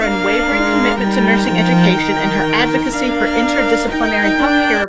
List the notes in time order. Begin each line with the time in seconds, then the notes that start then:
0.00 A#3 D4 A#4 F5
0.50 G#3
0.96 G3 D#4 G5
1.49 F3
1.94 D#3
2.90 A#3 D4 F5
3.87 D#4 G5
4.37 D4